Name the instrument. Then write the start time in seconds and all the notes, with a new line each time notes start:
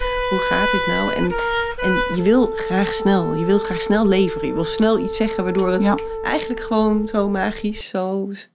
oboe
0.00 B4
1.30 A#4
1.78 B4
2.17 A4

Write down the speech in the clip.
Hoe gaat dit nou? En, en je wil graag snel, je wil graag snel leveren. Je wil snel iets zeggen, waardoor het Ja. eigenlijk gewoon zo magisch, zo